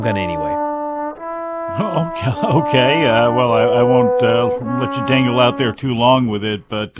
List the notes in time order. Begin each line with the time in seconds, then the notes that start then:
0.00 D4
1.15 E4
2.31 D4
3.45 B3
4.61 C#4